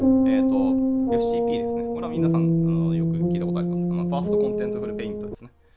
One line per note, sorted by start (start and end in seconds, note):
0.00 1.07 C4
1.07 2.14 A#3
2.14 3.19 E3
3.19 4.24 F3
4.24 5.31 G#3